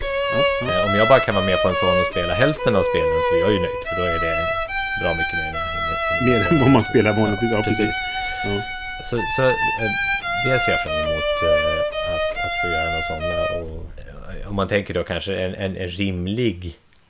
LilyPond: \new Staff \with { instrumentName = "violin" } { \time 4/4 \tempo 4 = 141 cis''4. dis''8 e''4 dis''4 | cis''4 dis''4 b'2~ | b'4 e''2 g''4~ | g''4 e''2. |
fis''1~ | fis''4. a''4. g''4 | f''4. dis''8 d''2 | dis''4 f''2 dis''4 | }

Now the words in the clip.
Ja, ja. Eh, Om jag bara kan vara med på en sån och spela hälften av spelen så är jag ju nöjd. För då är det bra mycket mer än jag hinner, hinner Mer än vad man spelar vanligtvis. Ja, precis. Ja. Så, så eh, det ser jag fram emot eh, att, att få göra några sådana. Och eh, om man tänker då kanske en, en, en rimlig